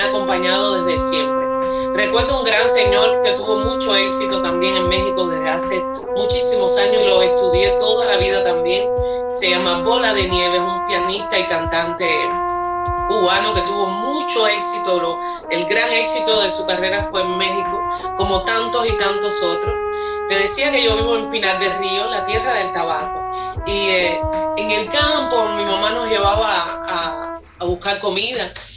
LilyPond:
\new Staff \with { instrumentName = "trombone" } { \time 4/4 \tempo 4 = 70 c'2. b4 | c'2. b4~ | b2. c'4 | f'4 e'4 f'2~ |
f'2 dis'2 | f'4 fis'8 f'8 gis'2 | cis'4 fis'2~ fis'8 e'8 | dis'4 e'2. | }